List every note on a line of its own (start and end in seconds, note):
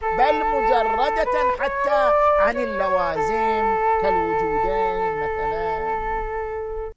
0.01 1.24 A4
1.24 1.56 B4
1.58 1.88 C#5
1.88 2.51 D5
2.53 3.15 C#5
3.15 6.92 A4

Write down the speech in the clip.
بل مجردة حتى عن اللوازم كالوجودين مثلا.